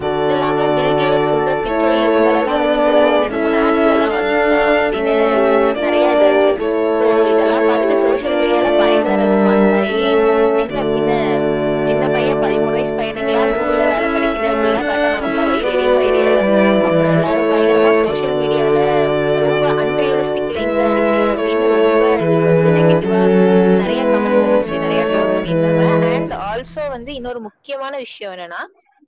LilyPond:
<<
  \new Staff \with { instrumentName = "violin" } { \time 4/4 \tempo 4 = 73 d''2 cis''4 d''4 | e''4 f''4 e''4 d''4 | cis''2 d''4 e''4~ | e''4 d''2. |
e''2 fis''8 e''8 d''4~ | d''4 cis''4 d''2~ | d''4 e''4 cis''4 b'4 | a'4 b'4 cis''4 b'4 | }
  \new Staff \with { instrumentName = "horn" } { \time 4/4 a'2.~ a'8 gis'8 | a'2~ a'8 g'8 f'8 g'8 | a'4. g'8 f'4 ais'4 | a'4 fis'2. |
a'2. b'4~ | b'4 a'2.~ | a'4 b'4 a'4 gis'4 | fis'4 e'8 d'8 cis'8 dis'8 e'4 | }
  \new Staff \with { instrumentName = "horn" } { \time 4/4 fis'2 e'4 d'4 | e'4 d'4 cis'4 d'4 | e'2 d'2 | cis'4 a2. |
cis'8 d'8 e'8 cis'8 d'8 e'8 fis'4 | e'2 fis'2~ | fis'4 e'2~ e'8 d'8 | cis'4 b4 e8 fis8 gis4 | }
  \new Staff \with { instrumentName = "cello" } { \time 4/4 d2 a4 b4 | cis'4 d'4 a4 ais4 | a2 ais8 a8 g4 | a4 d2. |
a8 b8 cis'8 a8 d'8 cis'8 b8 a8 | g8 e8 a4 d2~ | d4 gis4 a4 e4 | fis4 gis4 a4 e4 | }
>>